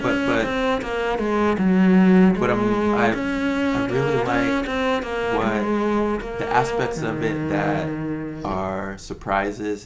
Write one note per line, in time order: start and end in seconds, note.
0.00 0.38 C#4
0.43 0.81 C4
0.81 1.18 A#3
1.18 1.57 G#3
1.58 2.35 F#3
2.35 3.12 G#3
3.13 3.89 C#4
3.89 4.26 A#3
4.26 4.64 C#4
4.66 5.02 C4
5.02 5.41 A#3
5.43 6.20 G#3
6.20 6.95 A#3
6.95 8.49 D#3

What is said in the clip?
but but but I'm I I really like what the aspects of it that are surprises